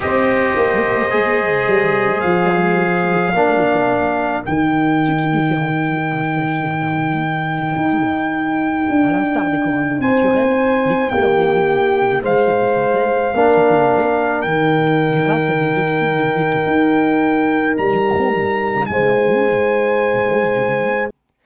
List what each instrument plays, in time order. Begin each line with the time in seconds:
0.00 tuba C4, trombone G4, horn C5, trumpet D#5
0.55 tuba A#3
1.10 tuba G#3, trombone G#4
1.66 tuba G3
2.20 tuba F3, trumpet F5
3.32 tuba A#3, trombone D4, horn A#4
4.42 tuba D#3, trombone D#4, trumpet G5
7.76 tuba D#4
8.89 tuba D4
9.99 tuba C4, horn C5, trumpet G#5
11.10 tuba A#3, horn G4, trumpet G5
12.22 tuba G#3, horn C5, trumpet F5
13.34 tuba A#3, trombone D4, horn A#4
14.41 tuba D#3, trombone D#4, trumpet G5
16.66 tuba D#4
17.77 tuba G3, trumpet A#5
18.86 tuba G#3, trumpet G#5
18.92 horn C5